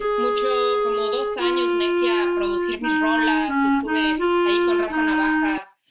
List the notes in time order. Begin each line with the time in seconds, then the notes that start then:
0.00 G#4
1.39 F4
2.81 D#4
3.47 C#4
3.84 D#4
4.18 F4
4.88 D#4